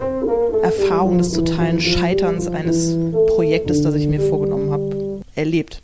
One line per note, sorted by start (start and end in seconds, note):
0.00 0.25 C4
0.27 0.52 A#3
0.52 0.77 A3
0.77 1.03 G3
1.04 1.30 F3
1.31 1.57 E3
1.58 1.70 F3
1.70 1.83 E3
1.85 2.10 F3
2.10 2.36 G3
2.37 2.63 F3
2.64 3.13 E3
3.13 3.65 A3
3.65 4.16 D3
4.16 5.21 G3